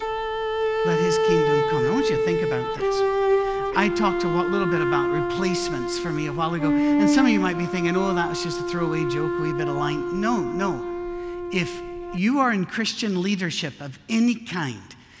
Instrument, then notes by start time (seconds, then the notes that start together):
violin
0.00 A4
2.79 G4
3.75 F4
6.56 D4
7.50 F4